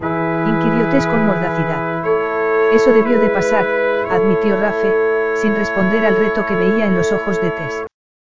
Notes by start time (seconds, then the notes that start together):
0.00 E3 E4 G#4 B4
2.03 A3 A4 C#5
3.03 G#3 B4
4.04 A3 A4 C#5